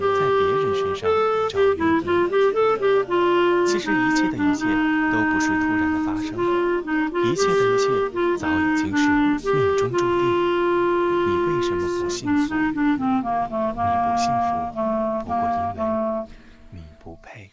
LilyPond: \new Staff \with { instrumentName = "clarinet" } { \time 4/4 \tempo 4 = 118 g'2 a'4 g'8 e'8 | f'8 g'8 a'8 g'8 f'4. dis'8~ | dis'8 d'8 dis'2.~ | dis'8 f'4 dis'8 f'8 g'4. |
f'8 dis'4 d'4 g'4 f'8~ | f'1 | d'8 dis'8 d'8 c'8 ais8 a8 ais4~ | ais4 a4 ais4 a4 | }